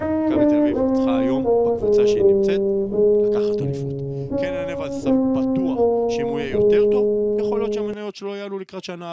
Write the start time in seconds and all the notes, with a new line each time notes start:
0.00 D#4
0.35 D4
0.74 C4
1.44 A#3
1.81 G#3
2.18 G3
2.92 G#3
3.59 C#3
4.30 C#4
5.05 C4
5.75 A#3
6.52 G#3